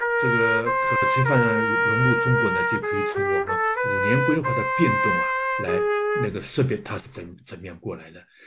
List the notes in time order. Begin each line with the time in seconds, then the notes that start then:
0.00 A#4
0.65 C5
1.24 A#4
2.82 G#4
3.14 G4
3.47 A4
3.76 B4
4.43 C5
5.67 G#4